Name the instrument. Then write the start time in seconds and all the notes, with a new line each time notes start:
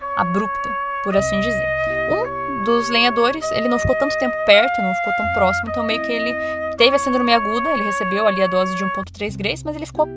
trumpet
0.00 C#5
1.11 D#5
2.24 C#5
3.41 D#5
4.52 F5
5.67 D#5
6.77 C#5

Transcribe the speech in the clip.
abrupta, por assim dizer. Um dos lenhadores, ele não ficou tanto tempo perto, não ficou tão próximo, então meio que ele teve a síndrome aguda, ele recebeu ali a dose de 1.3 grays, mas ele ficou